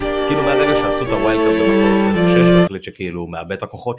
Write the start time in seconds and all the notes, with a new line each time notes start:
0.00 A#3 D4 G4 D5
1.04 A3 E4 A4 C#5
1.63 G3
2.14 F3 F4 D5